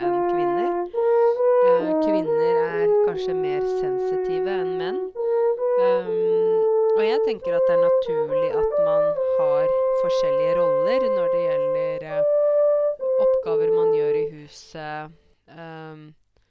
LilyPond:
\new Staff \with { instrumentName = "horn" } { \time 4/4 \tempo 4 = 134 f'2 ais'4 b'4 | dis'4 ais'4 gis'4 fis'4~ | fis'2.~ fis'8 ais'8~ | ais'8 b'4 a'2~ a'8~ |
a'8 c''4. ais'8 c''8 a'8 d''8~ | d''8 c''2.~ c''8~ | c''2. d''4~ | d''4 c''4 a'2 | }